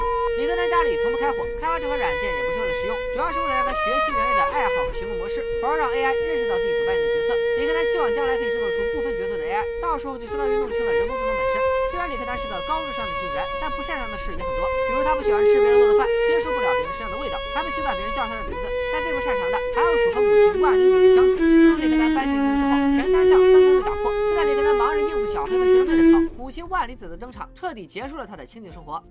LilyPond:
\new Staff \with { instrumentName = "viola" } { \time 4/4 \tempo 4 = 73 ais'2 b'2 | cis''8 dis''8 cis''8 b'8 ais'2~ | ais'1~ | ais'8 gis'8 ais'8 c''4 cis''4.~ |
cis''4. c''4 gis'4 ais'8 | b'8 cis''2 b'4. | ais'8 gis'8 fis'4 e'8 dis'8 cis'4 | fis'4 gis'2 fis'8 e'8 | }